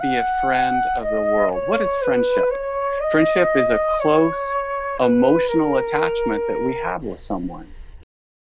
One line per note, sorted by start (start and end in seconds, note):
0.00 1.00 F#5
1.01 1.51 D#5
1.53 2.01 C#5
2.01 2.50 B4
2.50 3.00 C#5
3.00 3.99 D#5
3.99 4.99 C#5
5.00 5.48 B4
5.48 6.98 A#4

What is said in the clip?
be a friend of the world. What is friendship? Friendship is a close emotional attachment that we have with someone.